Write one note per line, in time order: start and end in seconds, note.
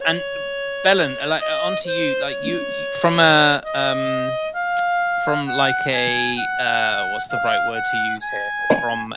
0.00 1.36 C#5
1.38 1.84 D#5
1.84 2.26 C5
2.26 3.62 C#5
3.62 4.53 D#5
4.53 5.44 F5
5.45 5.90 F#5
5.91 6.36 G#5
6.36 7.26 F#5
7.29 7.73 F5
7.73 8.18 F#5
8.20 9.07 G#5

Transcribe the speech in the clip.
and Belen, uh, like uh, onto you, like you from a um, from like a uh, what's the right word to use here? From